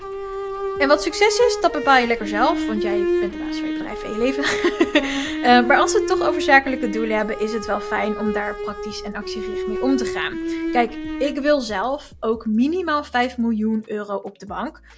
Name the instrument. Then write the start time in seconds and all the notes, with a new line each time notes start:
viola
0.00 G4
1.09 G#4
1.67 A#4
2.20 D#4
2.75 F4
3.31 D#4
3.88 G#4
4.96 C#4
5.23 D#4
5.50 F4
6.64 D#4
7.17 G#4
9.21 F#4
10.31 E4
10.89 D#4